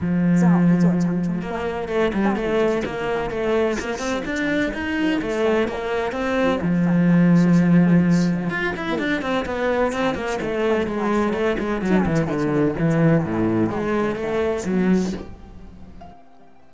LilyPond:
\new Staff \with { instrumentName = "cello" } { \time 4/4 \tempo 4 = 127 f2. ais4 | a8 g8 a4 ais4 a4 | ais8 c'8 d'4 dis'4 a4 | ais4 c'4 f2~ |
f2 f'8 e'8 d'8 c'8 | b4 c'8 ais8 a4 gis4 | a8 gis8 fis8 e8 d4 e4 | a,4 gis4 a4 fis4 | }